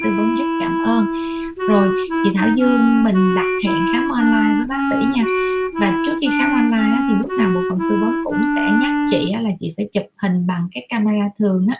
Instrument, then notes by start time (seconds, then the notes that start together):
clarinet
0.00 E4
1.56 F#4
2.07 E4
2.33 D#4
2.56 C#4
3.11 F#4
3.62 E4
4.14 D4
4.67 C#4
5.18 F#4
5.72 E4
6.21 D4
6.73 C#4
7.26 F#4
7.75 E4
8.27 D4